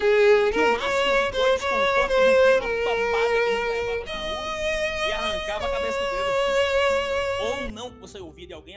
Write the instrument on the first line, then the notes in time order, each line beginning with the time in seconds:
violin
0.00 G#4
0.52 A#4
0.80 C#5
1.33 C5
1.60 C#5
2.08 C5
2.60 A#4
4.06 D#5
5.59 C#5